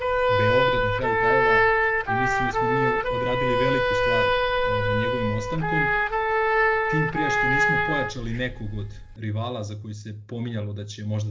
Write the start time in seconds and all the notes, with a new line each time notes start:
0.00 B4
1.02 A4
2.06 G4
2.53 A4
3.04 B4
5.60 G#4
6.10 A4
7.14 G#4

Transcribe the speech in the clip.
Beograd na kraju krajeva i mislim da smo mi odradili veliku stvar ovaj, njegovim ostankom. Tim pre što nismo pojačali nekog od rivala za koji se pominjalo da će možda